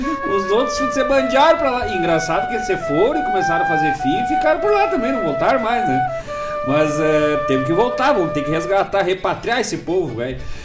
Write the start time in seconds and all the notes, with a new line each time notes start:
0.01 C#5
0.56 D5
1.15 E5
1.70 F#5
2.80 E5
3.11 F#5
3.39 G5
3.97 F#5
4.55 E5
5.67 F#5
6.07 E5
6.26 D5